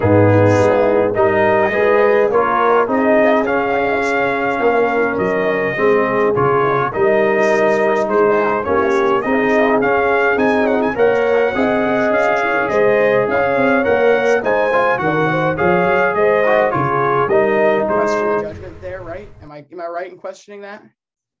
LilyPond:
<<
  \new Staff \with { instrumentName = "trumpet" } { \time 4/4 \tempo 4 = 104 gis'2 dis''2 | cis''4 dis''4 f''2~ | f''4 dis''2 cis''4 | dis''2 c''4 cis''4 |
dis''4 f''4 gis''8 fis''16 gis''16 fis''4~ | fis''4 f''4 dis''4 f''4 | fis''4 gis''4 fis''4 f''4 | dis''4 cis''4 dis''4 c''4 | }
  \new Staff \with { instrumentName = "horn" } { \time 4/4 dis'2 ais'4 b'4 | ais'4 gis'2. | ais'2 gis'2 | ais'2 gis'4 g'4 |
gis'2. cis''4 | dis''4. cis''8 c''4 cis''4~ | cis''4 c''4 ais'8 c''8 cis''4 | c''4 gis'4 ais'4 gis'4 | }
  \new Staff \with { instrumentName = "trombone" } { \time 4/4 b2 dis'4 gis'4 | f'4 dis'4 cis'2~ | cis'2 c'4 f'4 | dis'2. cis'4 |
dis'4 cis'4 dis'4 ais'4 | gis'1 | ais'4 dis'8 f'8 fis'4 gis'4~ | gis'8 fis'8 f'4 dis'2 | }
  \new Staff \with { instrumentName = "tuba" } { \time 4/4 gis,4 gis4 g4 gis4 | ais4 c'4 cis'2 | ais4 fis4 gis4 cis4 | g2 gis4 ais4 |
c'4 cis'4 c'4 ais4 | c'4 cis'4 gis4 cis'8 c'8 | ais4 gis4 dis4 f8 fis8 | gis4 cis4 g4 gis4 | }
>>